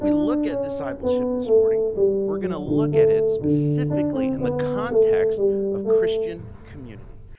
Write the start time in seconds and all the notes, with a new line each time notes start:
0.00 D4
0.49 C#4
1.02 B3
1.46 A3
1.96 G3
2.41 F#3
2.67 D3
2.91 A3
3.41 D3
3.90 D4
4.12 C4
4.41 B3
4.90 A3
5.37 G3
5.85 A3